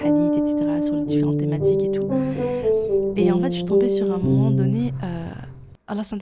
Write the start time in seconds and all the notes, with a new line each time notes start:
0.00 D4
1.06 D3
1.60 G3
2.08 C4
2.37 B3
2.62 A3
2.88 G3
3.17 F3
3.69 G3
4.22 C3